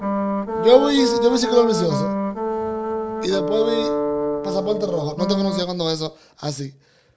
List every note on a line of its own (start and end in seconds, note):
0.00 0.45 G3
0.45 0.92 A3
0.95 1.40 A#3
1.40 1.87 A3
1.87 2.34 G3
2.34 3.27 A3
3.28 5.16 D3
5.16 5.62 G3